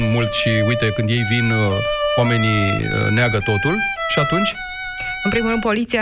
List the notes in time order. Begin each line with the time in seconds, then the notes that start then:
0.00 D5
1.16 F#5
1.70 D5
2.24 E5
2.82 F#5
3.40 G5
3.96 E5
4.54 F#5